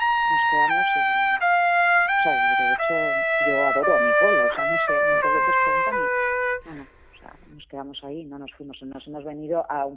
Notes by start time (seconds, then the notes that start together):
0.00 A#5
0.69 G5
1.40 F5
2.08 G5
2.78 E5
3.82 D5
4.57 E5
4.87 D5
5.22 C5
5.91 B4